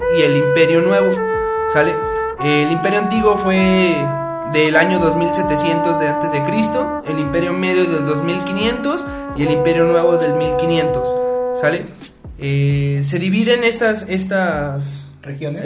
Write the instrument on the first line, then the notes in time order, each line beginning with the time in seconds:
trombone
0.00 B4
1.16 A4
2.38 F#4
3.54 E4
4.71 D4
7.03 C#4
9.42 B3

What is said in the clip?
y el Imperio Nuevo. ¿Sale? El Imperio Antiguo fue del año 2700 de antes de Cristo, el Imperio Medio del 2500 y el Imperio Nuevo del 1500. ¿Sale? Eh, se dividen estas estas Regiones.